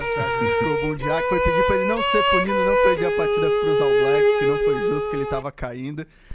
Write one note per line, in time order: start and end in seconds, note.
0.00 0.96 A#4
1.01 1.96 B4
1.96 2.45 C#5
2.47 2.96 B4
2.96 5.42 G#4